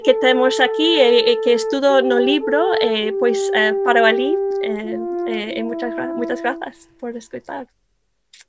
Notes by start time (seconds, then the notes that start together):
0.00 A4
1.85 G4
2.39 A4
3.01 G4
4.83 F4
5.46 E4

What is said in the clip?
que temos aquí e, eh, que estudo no libro, eh, pois eh, paro ali eh, eh, por escutar.